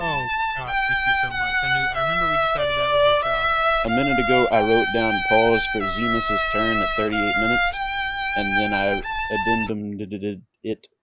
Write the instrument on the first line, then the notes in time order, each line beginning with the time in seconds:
violin
0.00 A5
0.67 G5
1.30 F#5
1.94 E5
2.58 D5
3.22 E5
3.87 F5
4.51 G5
5.79 E5
7.11 F5
7.72 G5
9.03 A5